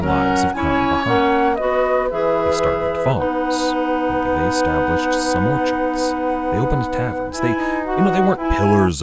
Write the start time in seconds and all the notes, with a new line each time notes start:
0.00 F#3 C#4 A#4 F#5
0.53 C#4 E4 C#5 G#5
1.03 A#3 C#4 F#5
1.55 B3 F#4 B4 D#5
2.10 E3 G#4 E5
3.15 B3 D#4 F#5
7.31 E4 G#5
7.56 D#4
7.83 F#4 F#5
8.36 E4 G#5